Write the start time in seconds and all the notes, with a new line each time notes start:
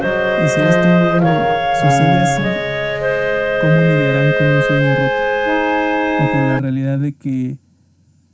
0.00 F#3 G#4 C5 D#5
0.62 F3
1.19 D#3 C#5 F5
1.81 C#3
2.41 G#3 D#5
3.01 C5
4.80 G#5
5.41 D#4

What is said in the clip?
Y si esto sucede así, ¿cómo lidiarán con un sueño roto? O con la realidad de que